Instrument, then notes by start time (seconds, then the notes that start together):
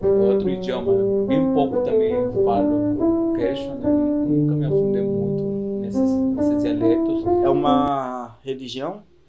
tuba
0.01 G3
0.43 F#3
0.85 G3
1.27 C4
1.72 B3
1.89 A3
2.10 B3
2.35 G3
2.54 D4
2.99 E4
3.39 C#4
3.83 D4
4.26 D3
4.68 G3
5.94 C4
6.37 D4
6.80 E4
7.25 F4
7.64 C4